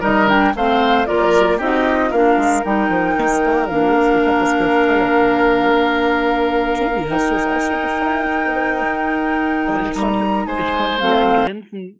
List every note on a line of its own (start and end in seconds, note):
0.00 0.53 G3
0.00 0.27 D#4
0.00 0.52 A#4
0.00 0.28 D#5
0.27 0.53 D4
0.27 0.55 G5
0.55 1.07 A3
0.55 1.06 C4
0.55 1.07 C5
0.55 1.06 F5
1.06 1.59 A#3
1.06 1.58 F4
1.06 1.57 A#4
1.06 1.58 D5
1.57 2.11 C4
1.57 2.12 D#4
1.57 2.09 G4
1.57 2.11 D#5
2.10 2.36 A#3
2.10 2.64 D4
2.10 10.45 A#4
2.10 2.63 F5
2.36 2.62 G#3
2.64 2.88 G3
2.64 3.68 D#4
2.64 3.67 G5
2.88 3.15 F3
3.16 3.68 D#3
3.67 7.07 A#3
3.67 7.07 D4
3.67 7.06 F5
7.07 10.98 D#4
7.07 9.94 D#4
7.07 9.94 G5
9.94 10.46 G3
9.94 10.45 A#5
10.45 10.98 G#3
10.45 11.47 C5
10.45 10.97 G#5
10.99 11.47 A3
10.99 11.47 C4
10.99 11.47 F5